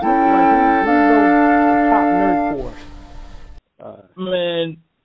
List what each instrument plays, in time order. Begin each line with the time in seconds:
0.00 bassoon C#4, clarinet E4, oboe A4, flute G5
0.84 bassoon D4, clarinet D4, flute F5